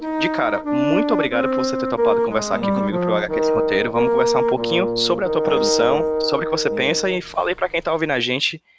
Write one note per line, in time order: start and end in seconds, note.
0.00 0.64 D#4
0.64 1.29 D4
1.30 1.95 C4
1.96 2.29 A#3
2.29 2.60 G#3
2.60 2.91 G3
2.91 3.23 F3
3.28 3.92 D#3
3.92 4.55 A#3
4.55 5.21 A#2
5.24 7.19 D#3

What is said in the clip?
de cara, muito obrigado por você ter topado conversar aqui uhum. comigo pro HQ Sem Roteiro. Vamos conversar um pouquinho sobre a tua produção, sobre o que você uhum. pensa e falei para quem tá ouvindo a gente